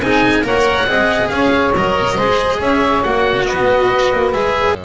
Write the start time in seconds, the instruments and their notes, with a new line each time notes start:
0.00 double bass C4, cello D#4, saxophone G#4, oboe G#5
0.42 double bass A#3, cello A#4, saxophone C#5, oboe F#5
0.86 double bass C4, cello G#4, saxophone D#5
1.28 double bass C#4, saxophone C#5, oboe F5
1.75 double bass F#3, cello A#4, oboe D#5
2.14 double bass G#3, cello G#4, saxophone C5
2.59 double bass C#4, saxophone C#5, oboe E5
3.03 double bass A#3, cello F#4, oboe F#5
3.45 double bass B3, saxophone B4, oboe D#5
4.12 double bass A#3
4.32 double bass G#3, cello G#4, oboe E5